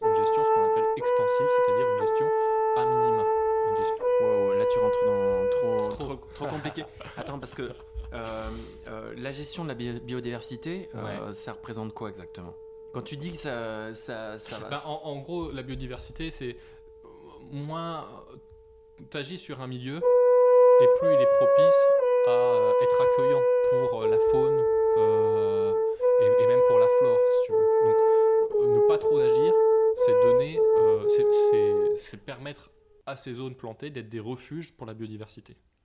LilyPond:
\new Staff \with { instrumentName = "horn" } { \time 4/4 \tempo 4 = 60 a'4 b'4 a'2 | b'2 a'2~ | a'1~ | a'1~ |
a'1 | b'4 cis''4 b'2 | a'2 b'4. a'8~ | a'8 gis'8 a'4 b'8 a'8 gis'4 | }